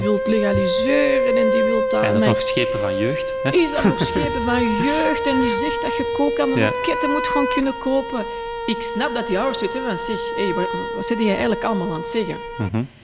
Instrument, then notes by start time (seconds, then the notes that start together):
violin
0.00 C5
3.56 A#4
6.60 B4
7.63 A#4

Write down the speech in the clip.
wilt legaliseren en die wilt daar... En dat is nog schepen van jeugd. Hè? is dat nog schepen van jeugd en die zegt dat je kook aan de Ja. loketten moet gaan kunnen kopen. Ik snap dat die ouders hebben van, zeg, hey, wat, zit jij eigenlijk allemaal aan het zeggen? Mhm.